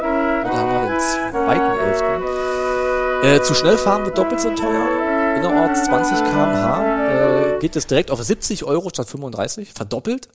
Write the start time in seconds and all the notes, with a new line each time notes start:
0.00 C#4 E4 A#4 E5
0.42 D#4 F#4 B4 F#5
0.86 E4 G#5
1.31 A#3 C#4 C#5 F#5
1.75 F#4 E5
2.19 B3 B4 D#5
4.11 G#3 E4 E5
4.57 A3 A4 C#5
4.82 B3
4.98 C#4 E5
5.46 D4 F#5
5.64 C#4
5.88 B3 B4
6.10 A3
6.31 G3 E5
6.73 A3 C#4 A4
6.96 D5
7.18 D3 F#4